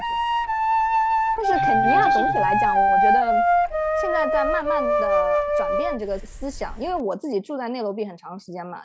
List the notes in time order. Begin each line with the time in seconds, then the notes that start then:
0.00 A#5
0.46 A5
1.42 G5
2.32 G#5
2.75 G5
3.21 F5
3.70 D#5
4.63 D5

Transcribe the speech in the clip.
就，但是 肯尼亚总体来讲，我觉得。现在在慢慢的转变这个思想，因为我自己住在内罗毕很长时间嘛。